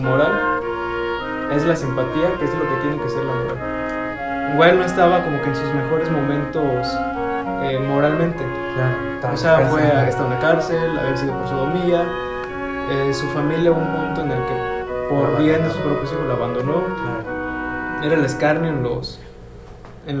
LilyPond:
<<
  \new Staff \with { instrumentName = "flute" } { \time 4/4 \tempo 4 = 101 ais'8 c''8 cis''4 dis''4 cis''4 | c''4 cis''4 dis''4 f''4 | dis''2. f''4 | fis''8 f''8 dis''4 cis''2 |
fis''2 gis''4 fis''4 | gis''2. fis''4~ | fis''4 dis''4 e''8 dis''8 cis''4~ | cis''4 b'2. | }
  \new Staff \with { instrumentName = "oboe" } { \time 4/4 f'4 ais'4. a'8 ais'4 | a'4 ais'4 gis'2~ | gis'1 | cis''8 ais'8 c''4 gis'2 |
fis'8 gis'8 ais'4 b'4 ais'4 | dis''4 cis''4. b'8 ais'4 | cis''4 b'2. | ais'4 fis'2. | }
  \new Staff \with { instrumentName = "clarinet" } { \time 4/4 cis'8 dis'8 f'4 dis'4 f'4~ | f'2 dis'4 cis'4 | c'4 cis'4 dis'4 cis'4~ | cis'4 gis'8 fis'8 f'4. dis'8 |
cis'4 fis'4. f'8 fis'4~ | fis'2 f'4 cis'4 | fis'2 e'8 fis'8 gis'4 | fis'8 e'8 dis'2. | }
  \new Staff \with { instrumentName = "bassoon" } { \time 4/4 ais2 c'4 cis'8 dis'8 | f'4 ais4 c'4 cis'4 | gis4 ais4 c'4 cis'8 c'8 | ais8 fis8 gis4 cis4 cis'8 b8 |
ais4. dis'8 b8 cis'8 fis4 | b4 cis'4 cis4 fis4 | ais4 b8 ais8 gis8 fis8 e4 | fis4 b,2. | }
>>